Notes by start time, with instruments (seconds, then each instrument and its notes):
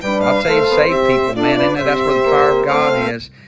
0.00 bassoon G3, horn D4, saxophone B4, violin G5
0.20 violin F5
0.45 bassoon A3, horn A4, saxophone C5
0.69 bassoon B3
0.87 bassoon C4, horn G4, violin E5
1.31 bassoon D4, horn F4, saxophone A4, violin D5
1.55 saxophone B4
1.76 bassoon C4, horn G4, saxophone C5, violin E5
2.24 bassoon A#3
2.67 bassoon A3, horn C4, violin F5